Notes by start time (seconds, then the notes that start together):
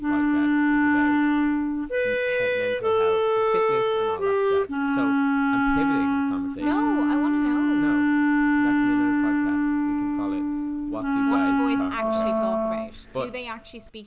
0.00 D4
1.89 B4
2.81 A4
4.18 G4
4.68 C#4
6.57 D4
10.99 C#4
11.94 A3